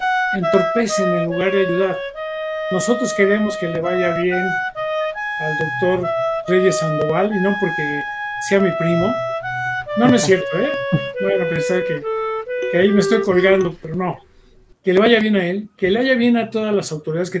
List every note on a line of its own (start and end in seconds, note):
0.00 0.40 F#5
0.41 0.84 E5
0.88 1.29 D#5
1.29 2.14 C#5
2.14 3.82 D#5
3.82 4.25 E5
4.30 4.72 F#5
4.74 5.14 D#5
5.14 5.99 G#5
6.01 6.44 E5
6.44 7.29 D#5
7.29 8.57 G#5
8.57 9.42 E5
9.42 9.85 F#5
9.85 10.28 D5
10.29 11.14 C#5
11.14 12.00 B4
12.01 12.44 A4
12.46 12.85 B4
12.85 13.27 G4
13.27 13.70 F#4